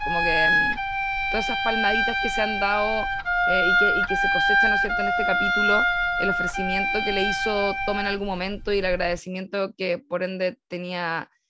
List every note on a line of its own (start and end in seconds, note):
0.00 0.76 G#5
0.76 3.23 G5
3.25 4.07 F5
4.08 4.88 G5
4.88 6.52 F5
6.53 8.17 G5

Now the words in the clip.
Como que mm, todas esas palmaditas que se han dado eh, y, que, y, que, se cosechan, ¿no es cierto?, en este capítulo, el ofrecimiento que le hizo Tom en algún momento y el agradecimiento que por ende tenía